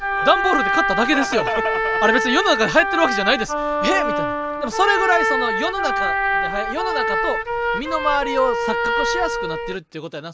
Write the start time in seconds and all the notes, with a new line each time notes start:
0.00 G4
1.36 A4
2.76 G4
3.48 D4
4.71 A4
5.75 G4
6.75 A4
7.45 A#4
7.84 C5
8.20 A#4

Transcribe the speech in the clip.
段ボールで買っただけですよ。あれ別に世の中で流行ってるわけじゃないです。え？みたいな。でもそれぐらいその世の中で世の中と身の回りを錯覚しやすくなってるっていうことやな。